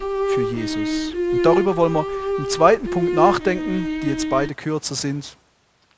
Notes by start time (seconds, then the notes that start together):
0.00 G4
0.55 D#4
1.13 F4
1.68 G4
2.85 F4
3.39 D#4